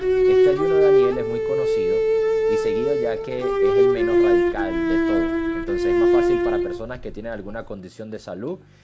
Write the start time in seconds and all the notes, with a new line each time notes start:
0.00 F#4
0.57 G4
1.12 A4
3.40 G4
3.97 F4
4.56 E4
5.67 F4